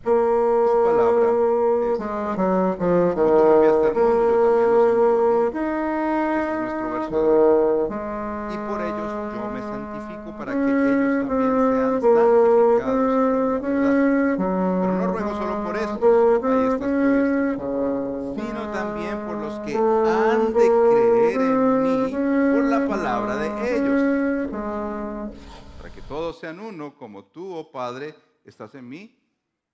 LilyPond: \new Staff \with { instrumentName = "bassoon" } { \time 4/4 \tempo 4 = 76 ais2~ ais8 gis8 fis8 f8 | dis4 ais2 dis'4~ | dis'4 dis4 gis2~ | gis4~ gis16 cis'4 c'4 ais8.~ |
ais16 c'4 cis'4 fis4 gis8.~ | gis16 ais8 c'8 cis'4 cis4 gis8.~ | gis4 a4 ais4 c'4 | cis'4 gis4 cis'4 gis4 | }